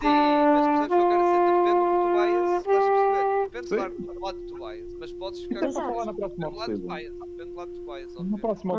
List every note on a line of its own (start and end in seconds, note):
0.02 0.87 D4
0.87 2.60 F4
2.64 3.47 G4
3.47 8.68 F4